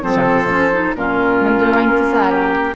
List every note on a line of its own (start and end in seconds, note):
0.00 0.93 F3
0.00 0.45 C4
0.00 0.95 A4
0.00 0.94 C5
0.48 0.71 C#4
0.72 0.95 D#4
0.94 1.85 A#2
0.94 2.74 C#4
0.94 2.29 F4
0.94 2.74 A#4
1.86 2.74 A#3
2.29 2.74 G4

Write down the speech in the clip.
känns det Yes. som. Ja. Men du har inte så här äh,